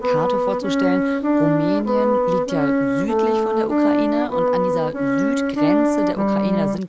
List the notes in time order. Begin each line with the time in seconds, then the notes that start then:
0.00 B3
0.60 C#4
1.21 D4
1.85 B3
2.46 C#4
3.06 A3
3.67 D4
4.29 B3
4.93 C#4
5.54 D4
6.15 G3